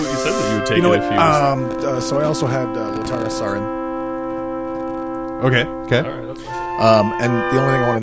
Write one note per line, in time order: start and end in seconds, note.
0.00 0.76 C4
0.00 0.79 G4
0.00 1.17 C5
0.00 0.78 E5
0.76 1.52 D4
0.76 1.53 F4
0.76 1.54 F5
1.17 1.52 B4
1.52 6.46 C4
1.52 6.46 E4
1.52 7.22 C5
1.52 6.46 G5
6.46 7.23 F4
6.46 7.98 F4
6.46 7.22 A5
7.22 7.98 B3
7.22 7.98 D5
7.22 7.98 G5